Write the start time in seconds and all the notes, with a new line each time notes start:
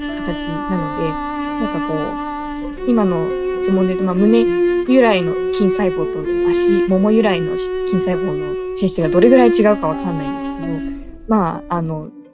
0.00 D4
2.77 F#4
4.17 F4
4.86 F#4
6.24 F4
6.89 F#4
9.02 F4
9.66 C#4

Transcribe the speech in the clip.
形なので、なんかこう、今の質問で言うと、まあ胸由来の筋細胞と足、もも由来の筋細胞の性質がどれぐらい違うかわかんないですけど、まあ、あの、